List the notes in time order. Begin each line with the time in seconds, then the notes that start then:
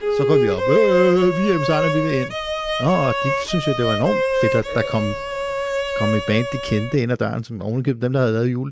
0.00 G#4
0.57 C5
1.15 C#5
2.30 D#5
2.87 C#5
3.47 D#5
4.03 C5
4.63 C#5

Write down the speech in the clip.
Så går vi op, øh, vi er hjemme vi vil ind. Og de synes jo, det var enormt fedt, at der kom, kom et band, de kendte ind ad døren, som ovenikøbet dem, der havde lavet jule,